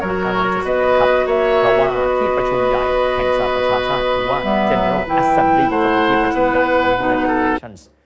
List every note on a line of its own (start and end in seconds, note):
0.00 0.63 F#3
0.00 4.42 F#4
0.00 0.63 A#4
0.00 0.63 C#5
0.63 1.26 B3
0.63 1.26 B4
0.63 1.27 D#5
1.26 1.89 A#3
1.26 1.89 C#5
1.26 1.91 E5
1.90 4.43 B3
1.90 5.69 B4
1.90 4.42 D#5
4.42 4.73 G3
4.42 5.05 B3
4.42 5.05 E5
4.73 5.04 F#3
5.06 5.69 E3
5.06 6.95 E4
5.06 5.69 G5
5.69 6.32 A3
5.69 6.33 C5
5.69 7.58 F#5
6.32 6.95 B3
6.32 7.27 B4
6.97 7.58 B2
6.97 7.58 D#4
7.27 7.58 A4